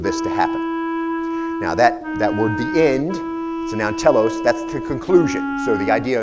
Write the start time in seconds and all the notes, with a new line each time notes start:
0.00 E4
2.00 D#4
3.06 E4
5.06 C#4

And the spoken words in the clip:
this to happen. Now, that, that word, the end, it's now telos, that's the conclusion. So the idea